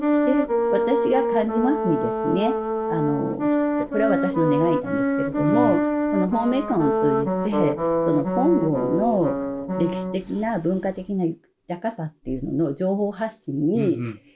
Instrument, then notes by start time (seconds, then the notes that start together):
bassoon
0.00 D4
0.48 A#3
1.48 A3
3.37 D4
3.90 C#4
4.33 B3
4.83 C#4
5.32 D4
6.30 G#3
6.77 A3
7.24 F#3
7.50 D3
7.75 E3
8.23 F#3
8.70 B2
9.20 C#3
9.67 F#3